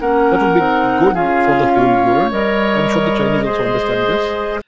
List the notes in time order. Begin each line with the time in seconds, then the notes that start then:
0.00 A#3 C#4 A#4 F#5
0.57 C4 D#4
1.14 C#4 F4 G#4 F5
1.74 C#5
2.31 G3 A#4 D#5
3.44 G#3 G#4 C5